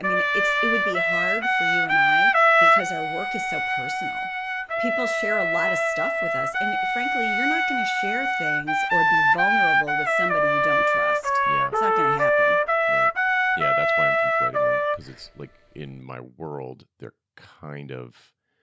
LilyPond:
\new Staff \with { instrumentName = "trumpet" } { \time 4/4 \tempo 4 = 128 d''2 e''4 fis''4 | g''4 e''4 fis''2~ | fis''2 e''2~ | e''2 fis''2~ |
fis''2~ fis''8 g''8 a''4 | g''4 fis''8 e''8 d''2 | cis''4 a'4 d''4 e''4 | fis''4 e''2 d''4 | }